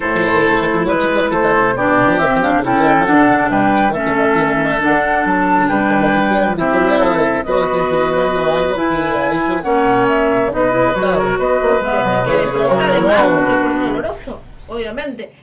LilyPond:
<<
  \new Staff \with { instrumentName = "flute" } { \time 4/4 \tempo 4 = 137 c''2 b'4 c''4 | d''4 e''8 f''8 g''4 fis''4 | g''4 e''2 fis''4 | a''4 g''2 e''4~ |
e''4 dis''2. | gis''2 fis''4 e''4 | dis''4 cis''4 dis''4 e''8 dis''8 | cis''2 b'2 | }
  \new Staff \with { instrumentName = "oboe" } { \time 4/4 a'2 b'4 a'4 | g'2 a'2 | b'4 a'2.~ | a'4 b'2 g'4 |
a'4 b'2.~ | b'2 cis''2 | b'4. ais'8 b'2~ | b'4 ais'4 fis'2 | }
  \new Staff \with { instrumentName = "clarinet" } { \time 4/4 e'1 | d'4 c'8 d'8 e'4 d'4~ | d'4 cis'2 d'4~ | d'2. e'4~ |
e'4 fis'2. | e'2 cis'2 | dis'8 e'8 fis'2 b4 | gis'4 fis'8 e'8 d'2 | }
  \new Staff \with { instrumentName = "bassoon" } { \time 4/4 a,4 a4 gis4 a4 | b4 c'4 cis'4 d'4 | g4 a2 d'4 | fis4 g2 c'4~ |
c'4 b2. | e'2 ais2 | b4 fis4 b8 ais8 gis8 fis8 | e8 cis8 fis4 b,2 | }
>>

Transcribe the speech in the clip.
Sí, eh, yo tengo chicos que están muy ofendidos por el Día de la Madre, por ejemplo, hay chicos que no tienen madre y como que quedan descolgados de que todos estén celebrando algo que a ellos eh, les pasa por un costado. O le- que madre le que provoca además un recuerdo doloroso, obviamente.